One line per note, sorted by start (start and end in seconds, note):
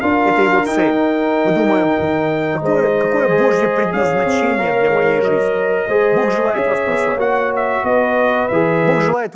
0.00 0.66 D4
0.00 0.66 F4
0.00 2.61 A#4
0.00 0.65 F5
0.66 1.96 D#4
0.66 3.27 D#4
0.66 2.61 G5
1.99 2.61 D#3
2.61 3.91 G#3
2.61 3.91 C5
2.61 3.92 D#5
3.28 4.58 G#4
3.92 4.25 C#4
3.92 5.87 C#5
3.92 5.22 F5
4.25 4.57 C4
4.57 4.88 A#3
4.57 5.88 A#4
4.88 5.20 G#3
5.20 5.85 F#3
5.20 6.53 D#5
5.87 6.52 G#3
5.87 7.18 G#4
5.87 6.53 C5
6.53 6.86 C#4
6.53 7.84 C#5
6.53 7.18 E5
6.86 7.16 B3
7.16 7.81 A#3
7.16 8.49 F#4
7.16 7.52 F#5
7.55 7.85 E5
7.83 8.48 B3
7.83 9.14 B4
7.83 8.48 D#5
8.48 9.14 E3
8.48 9.14 G#4
8.48 9.13 E5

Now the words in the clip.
Это его цель. Мы думаем, какое, какое Божье предназначение для моей жизни? Бог желает вас прославить. Бог желает